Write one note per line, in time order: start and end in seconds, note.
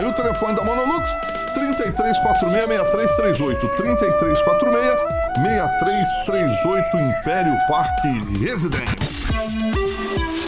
0.00 1.92 E5
1.93 2.40 F#5
2.40 2.64 E5
2.65 3.37 D5
3.38 3.85 C#5
3.85 5.04 D5
5.04 5.28 E5
5.28 6.24 F#5
6.26 7.21 E5
7.21 8.17 F#5